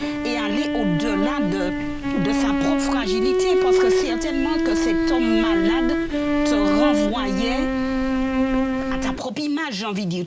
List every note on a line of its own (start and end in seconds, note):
0.00 2.01 D4
2.01 3.02 C#4
3.02 4.04 F#4
4.06 6.10 E4
6.10 7.12 D4
7.12 9.16 C4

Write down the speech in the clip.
et aller au-delà de, de sa propre fragilité Parce que certainement que cet homme malade te renvoyait à ta propre image, j'ai envie de dire.